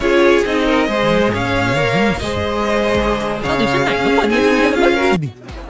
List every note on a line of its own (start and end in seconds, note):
0.00 0.43 C#4
0.00 0.46 F4
0.00 0.65 G#4
0.00 0.43 C#5
0.45 0.88 C4
0.45 0.87 D#4
0.45 1.33 D#5
0.65 0.87 A#4
0.87 1.32 G#3
0.87 1.76 G#4
0.87 1.32 C5
1.32 1.76 C#4
1.32 2.20 C#5
1.32 2.19 F5
1.76 2.20 A#3
1.76 2.21 A#4
2.19 3.42 G#3
2.19 3.85 G#4
2.19 3.43 C5
2.19 3.40 D#5
3.43 3.87 C#3
3.43 3.85 C#5
3.43 4.30 F5
3.85 4.29 C#4
3.85 4.30 C#4
3.85 4.94 G#4
4.30 4.73 C4
4.30 4.75 D#4
4.30 4.74 G#5
4.73 5.16 C#4
4.73 4.96 F4
4.73 5.16 F5
4.94 5.16 F#4
4.94 5.16 A#4